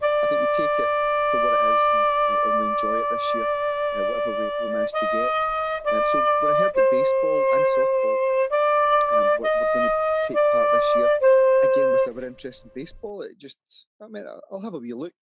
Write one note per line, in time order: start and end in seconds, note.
0.00 4.92 D5
4.92 5.82 D#5
5.83 6.73 D5
6.73 8.49 C5
8.49 9.39 D5
9.42 10.31 D#5
10.32 11.20 D5
11.20 12.09 C5